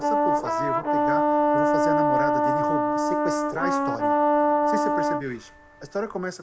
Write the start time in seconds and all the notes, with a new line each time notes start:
0.00 D4
0.45 E4
0.84 D4
3.59 C#4
3.98 D4